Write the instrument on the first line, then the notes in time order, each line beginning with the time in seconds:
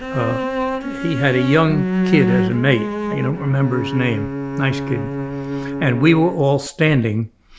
cello
0.00 C4
0.81 C#4
1.67 F#3
2.52 G#3
3.34 C#3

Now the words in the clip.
Uh, he had a young kid as a mate. I don't remember his name. Nice kid, and we were all standing